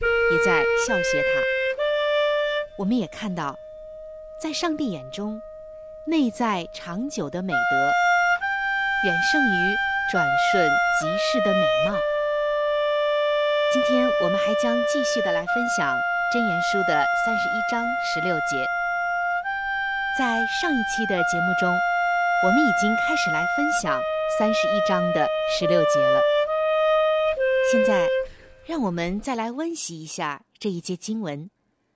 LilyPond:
\new Staff \with { instrumentName = "clarinet" } { \time 4/4 \tempo 4 = 68 ais'4 c''4 d''4 dis''4~ | dis''1~ | dis''8 f''4 g''2 f''8~ | f''8 dis''4 d''2~ d''8~ |
d''4. f''2~ f''8~ | f''2 g''2 | f''2. dis''4~ | dis''4 d''4 dis''4 c''4 | }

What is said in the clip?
也在笑学她。我们也看到，在上帝眼中，内在长久的美德，远胜于转瞬即逝的美貌。今天我们还将继续的来分享《真言书》的三十一章十六节。在上一期的节目中，我们已经开始来分享三十一章的十六节了。现在，让我们再来温习一下这一节经文，